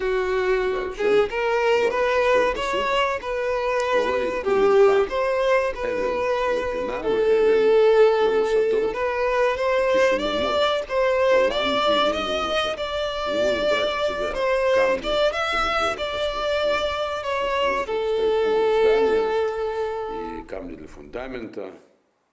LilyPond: \new Staff \with { instrumentName = "violin" } { \time 4/4 \tempo 4 = 94 fis'4. gis'8 ais'4 b'4 | cis''4 b'2 g'4 | c''4 b'2 a'4~ | a'2 b'4 c''4 |
d''4 c''4 d''4 dis''4 | d''2~ d''8 c''4 d''8 | e''4 d''2 cis''4 | a'1 | }